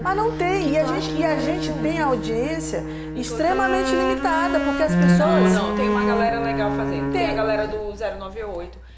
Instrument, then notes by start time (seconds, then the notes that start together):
cello
0.00 D#3
3.48 C4
4.17 C#4
4.87 F3
5.23 F#3
5.57 G#3
6.28 C#3